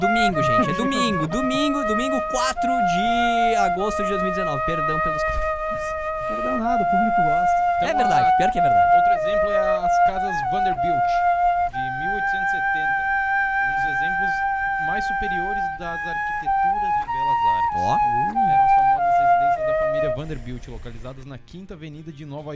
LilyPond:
\new Staff \with { instrumentName = "flute" } { \time 4/4 \tempo 4 = 95 f''8 dis''8 cis''4 dis''2 | f''2 dis''2~ | dis''2~ dis''8 f''4.~ | f''8 fis''4 f''4 dis''4 f''8 |
fis''16 gis''16 fis''8 f''4. g''4.~ | g''1~ | g''4 gis''4 g''8 gis''8 ais''4 | gis''4 g''4 f''4 dis''4 | }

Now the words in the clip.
Domingo, gente, é domingo, domingo, domingo 4 de agosto de 2019. Perdão pelos comentários. Dar nada, o público gosta. Então, é verdade, a- pior que é verdade. Outro exemplo é as casas Vanderbilt, de 1870. Um dos exemplos mais superiores das arquiteturas de belas artes. Ó, Uh, Eram as famosas residências da família Vanderbilt, localizadas na Quinta Avenida de Nova